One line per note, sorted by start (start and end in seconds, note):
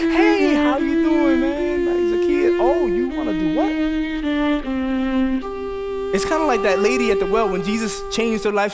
0.00 0.38 E4
0.38 0.76 D4
0.77 1.54 E4
1.57 3.09 F4
3.09 4.23 D#4
4.23 4.61 D4
4.63 5.40 C4
5.41 8.47 G4